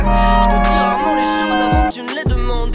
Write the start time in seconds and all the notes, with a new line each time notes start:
0.00 G3 A#3 D#5 A#5
0.47 C#5 G#5
0.98 G#3 D#4 C5
1.47 F#5